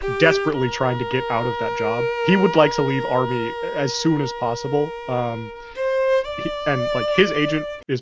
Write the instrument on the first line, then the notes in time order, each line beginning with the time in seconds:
violin
0.01 G4
0.53 A#4
5.75 C5
6.24 D5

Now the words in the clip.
desperately trying to get out of that job. He would like to leave Army as soon as possible. Um, he, and like his agent is